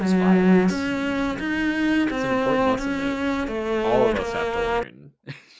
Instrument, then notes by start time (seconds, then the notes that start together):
cello
0.00 F#3
0.69 C#4
1.39 D#4
2.10 C4
2.78 C#4
3.47 A3
4.17 A#3